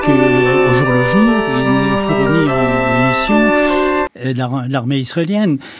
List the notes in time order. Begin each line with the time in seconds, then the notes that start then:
0.00 D4 F#4 D5 A5
0.44 C4
0.83 B3 G4 A#5
1.25 A3
1.62 G3
2.08 E5
2.26 A#4
2.46 C4 E5 A5
3.28 D4 F#4 D5
3.69 C5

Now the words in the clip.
que euh, au jour le jour, ils fournissent en munitions euh, l'armée israélienne.